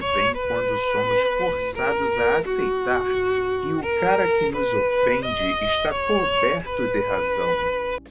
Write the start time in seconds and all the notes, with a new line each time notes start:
0.00 C#5
0.33 B4
1.74 A#4
2.45 F#4
3.82 A#4
4.53 B4
5.22 D#5
5.90 C#5
6.65 B4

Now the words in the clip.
vem quando somos forçados a aceitar que o cara que nos ofende está coberto de razão.